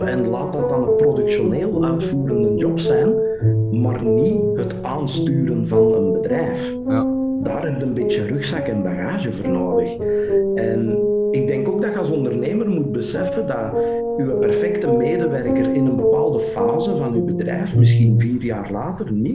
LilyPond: \new Staff \with { instrumentName = "tuba" } { \time 4/4 \tempo 4 = 105 fis4 b8 a8 gis8 fis8 e8 fis8 | gis8 e8 a4 a,4 a8 gis8 | fis4 e4 a4 b4 | c'4 cis'4 gis4 cis'4~ |
cis'8 c'8 ais8 gis8 g4 gis4~ | gis2. cis'4 | ais4 gis4 ais4 c'4 | a4 ais4 f4 ais,4 | }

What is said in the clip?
En laat dat dan een productioneel uitvoerende job zijn, maar niet het aansturen van een bedrijf. Ja daar heb je een beetje rugzak en bagage voor nodig. En ik denk ook dat je als ondernemer moet beseffen dat uw perfecte medewerker in een bepaalde fase van uw bedrijf, misschien vier jaar later, niet